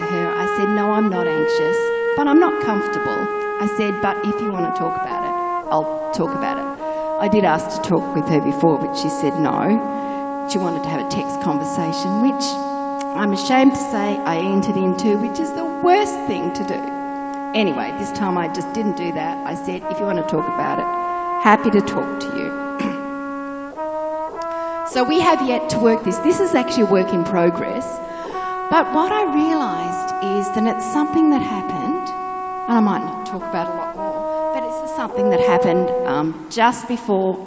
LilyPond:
\new Staff \with { instrumentName = "trombone" } { \time 4/4 \tempo 4 = 53 gis'4 ais'4 gis'2 | fis'8 f'8 dis'8 cis'8 dis'4 cis'4~ | cis'1~ | cis'1~ |
cis'4. dis'8 f'4 cis'4~ | cis'4 dis'8 e'8 fis'8 dis'8 e'4~ | e'4 fis'2.~ | fis'4. e'8 dis'4 b4 | }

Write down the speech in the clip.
her, I said, No, I'm not anxious, but I'm not comfortable. I said, But if you want to talk about it, I'll talk about it. I did ask to talk with her before, but she said no. She wanted to have a text conversation, which I'm ashamed to say I entered into, which is the worst thing to do. Anyway, this time I just didn't do that. I said, if you want to talk about it, happy to talk to you. So we have yet to work this. This is actually a work in progress. But what I realised is that it's something that happened, and I might not talk about a lot more, but it's something that happened um, just before